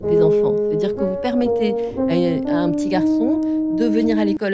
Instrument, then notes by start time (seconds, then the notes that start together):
tuba
0.01 G#3
0.96 C#4
1.44 A#3
1.96 C4
2.44 D4
2.93 D#4